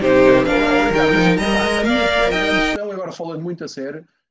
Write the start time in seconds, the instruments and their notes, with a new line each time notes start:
0.00 cello C3, viola D#4, violin G4 C5
0.45 cello A#3, viola D4, violin A#4 F5
0.90 cello D#3, viola D#4, violin G5
1.15 cello F3
1.36 cello G3, viola A#4, violin D#5 A#5
1.61 cello G#3
1.84 cello A#3, violin D5 F5
2.30 cello D#4, violin D#5 G5